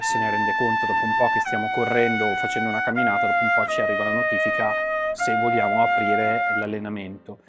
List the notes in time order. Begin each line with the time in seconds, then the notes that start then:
0.00 A5
1.45 F#5
2.95 F5
3.68 D#5
5.19 F5